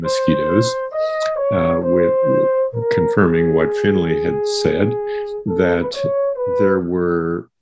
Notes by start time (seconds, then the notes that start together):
0.02 C5
0.92 D#5
1.36 C#5
1.82 C5
2.73 A#4
3.18 G#4
5.46 A4
5.81 B4
5.93 C#5
6.35 B4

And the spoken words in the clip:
mosquitoes, uh, with confirming what Finlay had said that there were